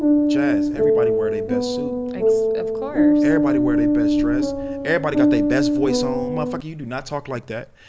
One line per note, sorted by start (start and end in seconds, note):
0.00 0.73 D4
0.77 1.48 A3
1.48 2.19 B3
2.19 2.92 A3
2.94 4.39 D4
4.39 5.12 C#4
5.14 5.86 D4
5.86 6.60 B3